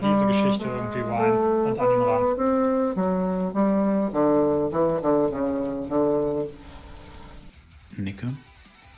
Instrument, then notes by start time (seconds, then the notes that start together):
bassoon
0.00 G3
0.58 G#3
1.16 A3
1.77 B3
2.36 C4
2.95 F#3
3.53 G3
4.12 D3
4.71 E3
5.02 D3
5.30 C#3
5.88 D3